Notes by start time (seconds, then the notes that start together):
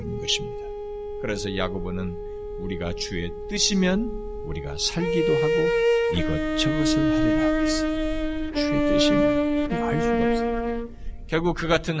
0.00 G#4
5.00 A#4
6.16 D#4
8.53 D4
9.69 A#3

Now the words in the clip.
있는 것입니다. 그래서 야고보는 우리가 주의 뜻이면 우리가 살기도 하고 이것 저것을 하리라 하고 있어요. 주의 뜻이면 이거 알 수가 없어요. 결국 그 같은